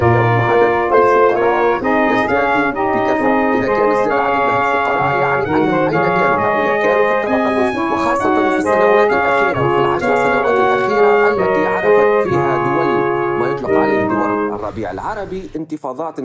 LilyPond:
<<
  \new Staff \with { instrumentName = "trumpet" } { \time 4/4 \tempo 4 = 132 d''2 c''4 cis''4 | dis''4 f''4 dis''2~ | dis''4 f''2. | fis''4 f''4 dis''2 |
gis''2 fis''4 dis''4 | f''4 cis''4 f''4 fis''4 | f''4 dis''2 cis''4~ | cis''2 dis''4 c''4 | }
  \new Staff \with { instrumentName = "saxophone" } { \time 4/4 ais'2 c''4 ais'4 | gis'2 g'4 gis'4 | c''4 cis''2. | ais'8 c''8 cis''2 c''4 |
dis''4 cis''2 c''4 | cis''4 gis'4 cis''2~ | cis''2 c''4 gis'4~ | gis'2 ais'4 gis'4 | }
  \new Staff \with { instrumentName = "saxophone" } { \time 4/4 f'1 | dis'4 cis'4 dis'2 | gis'1 | fis'4 gis'2.~ |
gis'8 fis'8 e'4 fis'4 gis'4~ | gis'4 f'4 gis'4 fis'4 | gis'4 ais'4 gis'4 f'4~ | f'2 dis'2 | }
  \new Staff \with { instrumentName = "tuba" } { \time 4/4 ais,4 ais4 a4 ais4 | c'4 cis'2 c'4 | gis4 cis'2 cis4 | dis4 f8 fis8 gis2 |
c'4 cis'4 dis'4 gis4 | cis'4 cis4 b4 ais4 | gis4 fis4 gis4 cis4~ | cis2 g4 gis4 | }
>>